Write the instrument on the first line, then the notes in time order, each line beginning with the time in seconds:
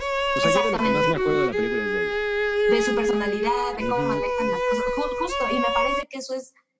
violin
0.00 C#5
0.78 B4
1.16 F#4
1.51 G#4
3.78 B4
5.29 C#5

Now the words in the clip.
O sea, yo de lo que más me acuerdo de la película es de ella. de su personalidad, de cómo Ujú. manejan las cosas. Ju- justo, y me parece que eso es,